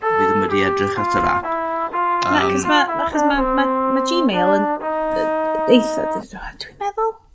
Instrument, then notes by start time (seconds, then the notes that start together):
trombone
0.02 A4
0.49 G4
0.96 F4
1.43 E4
1.92 F4
2.39 G4
2.64 F4
2.88 E4
3.12 D4
3.35 C4
4.32 D4
4.80 D#4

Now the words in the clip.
Fi ddim wedi edrych at yr app. Um, Na, achos mae ma, ma, ma Gmail yn eitha, dwi'n meddwl,